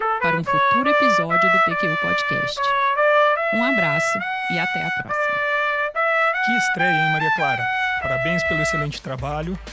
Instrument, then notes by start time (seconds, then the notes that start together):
trumpet
0.00 A4
0.20 B4
0.46 C#5
0.84 D5
1.29 E5
1.70 D5
2.56 C#5
2.96 D5
3.36 E5
4.20 F#5
5.08 D5
5.94 E5
6.33 F#5
6.78 G5
7.19 A5
7.39 G5
7.59 F#5
8.01 E5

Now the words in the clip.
para um futuro episódio do PQU Podcast. Um abraço e até a próxima. Que estreia, hein, Maria Clara? Parabéns pelo excelente trabalho.